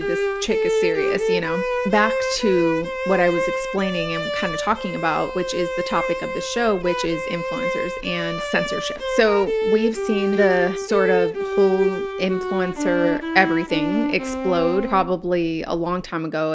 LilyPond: \new Staff \with { instrumentName = "violin" } { \time 4/4 \tempo 4 = 127 g'4 a'4 g'8 a'8 b'4 | c''4 b'4 c''2 | d''2 c''2~ | c''2~ c''8 b'8 c''4~ |
c''4 d''2 c''8 ais'8 | a'4 g'2 a'4 | g'2 fis'4 d'4 | e'4 d'4 c'2 | }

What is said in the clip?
this chick is serious, you know? Back to what I was explaining and kind of talking about, which is the topic of the show, which is influencers and censorship. So we've seen the sort of whole influencer everything explode probably a long time ago